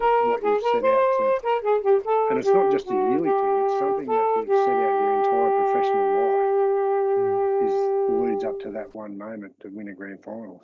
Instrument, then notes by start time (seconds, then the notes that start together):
saxophone
0.00 A#4
0.41 G#4
0.61 A#4
0.81 C5
1.42 A#4
1.61 G#4
1.81 G4
2.04 A4
2.41 G4
2.84 F#4
3.21 G4
4.06 A4
4.44 G4